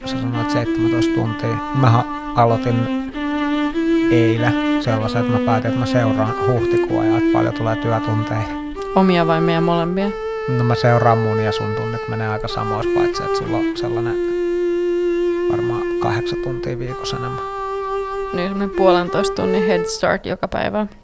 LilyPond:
\new Staff \with { instrumentName = "viola" } { \time 4/4 \tempo 4 = 96 c'8 d'8 e'4 d'2 | c'4 d'4 e'4 d'8. c'16 | b4 c'4 g'8 f'8 e'4 | d'2 g'2 |
a'1 | g'8 f'8 g'8 e'8 f'2~ | f'2. g'4~ | g'2 f'8 g'8 a'4 | }